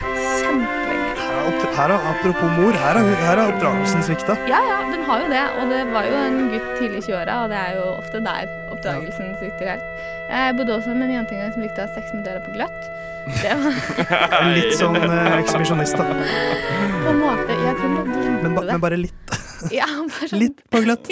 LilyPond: <<
  \new Staff \with { instrumentName = "trumpet" } { \time 4/4 \tempo 4 = 103 e''4 f''4 g''4 a''4~ | a''4 g''4 f''4 e''4~ | e''2. dis''4 | e''1~ |
e''1~ | e''1~ | e''2 cis''4 fis''4 | e''4 d''4 cis''4 b'4 | }
  \new Staff \with { instrumentName = "flute" } { \time 4/4 c''4. b'8 c''2 | d''2 b'4 c''4~ | c''2. b'4~ | b'1~ |
b'1~ | b'1~ | b'2 a'8 g'8 fis'4 | gis'8 ais'8 b'4. ais'8 fis'4 | }
  \new Staff \with { instrumentName = "cello" } { \time 4/4 g'4 f'4 e'4 f'4~ | f'4 g'2.~ | g'2 fis'2 | gis'1~ |
gis'1~ | gis'1~ | gis'4 e'2 d'8 cis'8 | b8 cis'8 d'8 e'16 fis'16 g'8 fis'16 e'16 dis'4 | }
  \new Staff \with { instrumentName = "cello" } { \time 4/4 c'4 d'4 c'4 f'8 e'8 | d'8 c'8 b4 g4 c'4~ | c'4 b4 a4 b4 | e1~ |
e1~ | e1~ | e4 gis4 a4 d4~ | d8 cis8 b,8 d8 e8 fis8 b,4 | }
>>